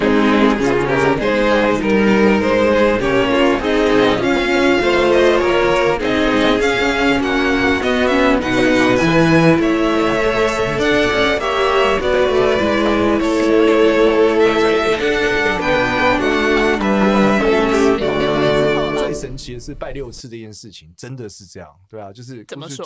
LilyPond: <<
  \new Staff \with { instrumentName = "violin" } { \time 4/4 \tempo 4 = 100 gis'4. ais'8 c''4 ais'4 | c''4 cis''4 dis''4 f''4~ | f''8 dis''8 cis''4 dis''4 f''4 | fis''4 dis''8 e''8 fis''4 gis''4 |
e''2 fis''4 e''4 | d''2 cis''2 | e''4 fis''4 g''4 fis''4 | e''2 d''2 | }
  \new Staff \with { instrumentName = "violin" } { \time 4/4 dis'4 f'8 g'8 gis'4 ais'4~ | ais'8 gis'8 g'8 f'8 dis'4 cis'4 | c''4 ais'4 gis'2 | fis'2 b'2 |
cis''2 d''4 cis''4 | b'2 a'2~ | a'2 b'4 fis'4 | b'4 a'8 g'8 fis'2 | }
  \new Staff \with { instrumentName = "viola" } { \time 4/4 c'4 cis'4 dis'2~ | dis'4 cis'4 gis'4 f'4~ | f'2 dis'4 cis'4~ | cis'4 b8 cis'8 dis'4 e'4~ |
e'4 a'2 g'4 | fis'4 e'2.~ | e'4 d'2.~ | d'4 cis'4 a2 | }
  \new Staff \with { instrumentName = "cello" } { \time 4/4 gis4 cis4 gis4 g4 | gis4 ais4 c'4 cis'4 | a4 ais4 c'4 cis'4 | ais4 b4 b,4 e4 |
a2 d'8 cis'8 ais4 | b8 a8 gis4 a2~ | a4 d'4 b4 a4 | g4 a4 d2 | }
>>